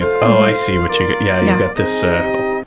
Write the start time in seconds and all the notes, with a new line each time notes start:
0.00 A3 F4 C5 F5
0.86 A#3 A#4 D5
1.74 C4 D#4 G#4 D#5
2.20 G4